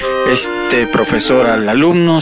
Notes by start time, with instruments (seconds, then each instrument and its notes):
0.00 cello C4, clarinet G4, horn C5, oboe D#5
0.39 cello D4, clarinet F4, horn A#4, oboe F5
0.80 clarinet D#4, cello D#4, oboe G5
1.03 clarinet D4
1.21 clarinet C4, horn A4, oboe F5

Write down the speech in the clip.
este profesor al alumno.